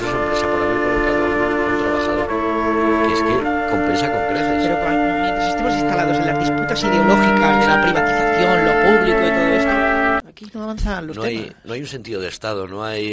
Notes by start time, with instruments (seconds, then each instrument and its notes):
0.00 cello D4 F4, oboe A4, trumpet D5
2.27 cello A3 E4, trumpet C#5
3.40 cello D4, trumpet F5
5.67 cello D3
6.81 cello G3, oboe A#4, trumpet E5
7.39 trumpet F5
7.67 trumpet G5
7.93 cello A3, oboe A4, trumpet F5
9.08 cello C#4, trumpet E5
9.65 oboe G4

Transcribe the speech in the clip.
a esa empresa por haber colocado a un, a un trabajador que es que compensa con creces. Pero mientras estemos instalados en las disputas ideológicas de la privatización, lo público y todo esto, aquí no avanzan los no Hay, no hay un sentido de Estado, no hay...